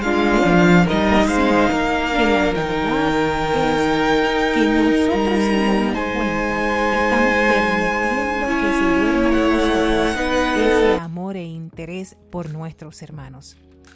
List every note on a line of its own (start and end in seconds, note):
0.00 0.42 G#3
0.00 0.86 D4
0.00 0.84 F4
0.00 0.86 F5
0.44 0.87 F3
0.84 2.12 D#4
0.84 1.26 A#4
0.84 1.27 D#5
0.91 1.26 G3
1.26 1.68 G#3
1.26 1.69 C5
1.26 2.54 F5
1.69 2.55 A#3
1.69 5.92 A#4
2.12 2.54 D4
2.55 4.24 D#3
2.55 8.46 D#4
2.55 5.08 G5
4.24 5.09 D#4
5.10 5.95 G3
5.10 5.94 A#5
5.92 8.46 G#3
5.92 8.46 C5
5.92 9.31 G#5
8.46 9.31 C#4
8.46 10.15 E4
8.46 10.15 C#5
9.31 10.14 A3
9.31 10.99 F#5
10.14 10.99 B3
10.14 10.99 D#4
10.14 10.57 B4
10.58 10.99 A4